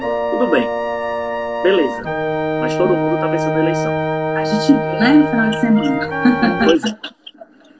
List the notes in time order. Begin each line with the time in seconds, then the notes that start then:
0.00 A#3 F4 D5 A#5
2.03 D#3 D#4 A#4 G5
5.75 F5
6.10 C#4 G5
6.41 F3
6.60 G3